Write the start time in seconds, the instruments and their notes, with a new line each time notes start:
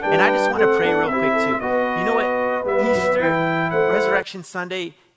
0.00 tuba G3, trombone D4, horn B4, trumpet G5
0.54 tuba A3, trombone C4, horn A4, trumpet F#5
0.82 tuba B3, trombone D4
1.07 tuba C4, trombone E4, horn G4, trumpet E5
1.32 horn A4
1.60 tuba B3, trombone F#4, horn B4, trumpet D#5
2.64 tuba G3, trombone B3, trumpet E5
2.94 tuba F#3
3.17 tuba E3, trombone E4, trumpet G5
3.70 tuba A3, horn C5, trumpet F#5